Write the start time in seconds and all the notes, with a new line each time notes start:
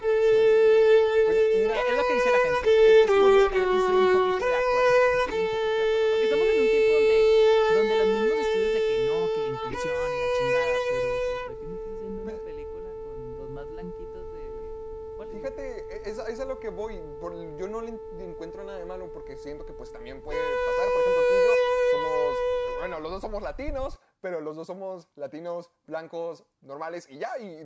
0.00 A4
1.75 B4
2.64 A4
3.08 G4
3.52 F#4
4.40 B4
5.30 A4
9.73 B4
11.47 A4
20.31 B4